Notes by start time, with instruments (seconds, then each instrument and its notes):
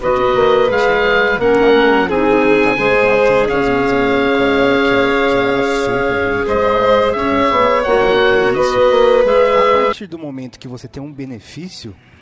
0.00 bassoon B3, clarinet F#4, violin B4, oboe D#5
0.34 bassoon A#3
0.68 bassoon G#3, clarinet G#4, oboe F5
1.38 bassoon A#3, clarinet C#4, violin A#4, oboe F#5
2.08 bassoon C4, clarinet D#4, violin G#4, oboe G#5
2.77 bassoon G#3, clarinet G#4, violin C5
3.47 bassoon C#4, violin C#5, oboe F5
6.46 bassoon G#3, violin C5, oboe D#5
7.12 bassoon C#4, violin C#5, oboe E5
7.50 bassoon B3
7.83 bassoon A#3, clarinet F#4, oboe F#5
8.53 bassoon B3, violin B4, oboe D#5
8.91 bassoon A#3
9.24 bassoon G#3, clarinet G#4, oboe E5